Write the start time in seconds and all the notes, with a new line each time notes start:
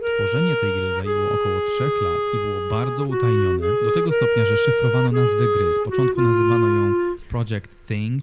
0.00 A#4
1.04 G#4
3.08 F#4
3.59 G#4
4.08 A#4
5.11 G#4
5.88 F#4
6.14 F4